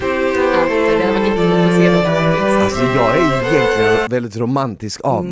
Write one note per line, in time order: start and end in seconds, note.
0.00 0.34 C4
0.00 1.35 E4
0.00 0.67 G4
0.00 1.36 C5
0.34 0.67 B3
0.67 1.01 A3
0.67 2.03 A4
1.02 1.36 G3
1.35 2.04 F3
1.35 2.03 F4
1.35 2.72 D5
2.03 2.38 E3
2.03 3.41 G4
2.03 2.72 B4
2.38 2.69 G3
2.69 3.37 C4
2.69 4.07 C5
2.69 3.42 E5
3.41 3.75 B3
3.41 4.07 A4
3.41 4.07 F#5
3.75 4.07 A3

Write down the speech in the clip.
att det hade varit jätteroligt att se dig där faktiskt. Alltså jag är ju egentligen väldigt romantisk av Mm.